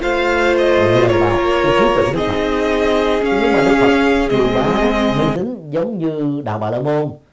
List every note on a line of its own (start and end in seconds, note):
0.00 1.08 A3
0.00 2.14 F4
0.00 1.08 C5
0.00 0.56 F5
0.58 1.07 D#5
1.07 2.14 A#3
1.07 2.14 A#4
1.07 2.14 C#5
2.14 3.21 C4
2.14 3.21 D#4
2.14 5.35 G#4
2.14 3.24 D#5
3.21 4.28 C#4
3.21 4.29 C#4
3.21 4.29 F5
4.29 5.36 G#3
4.29 5.36 C4
4.29 5.36 D#5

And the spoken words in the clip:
Để nhờ vào cái trí tuệ của Đức Phật. Chứ nếu mà Đức Phật truyền bá mê tín giống như đạo Bà La Môn,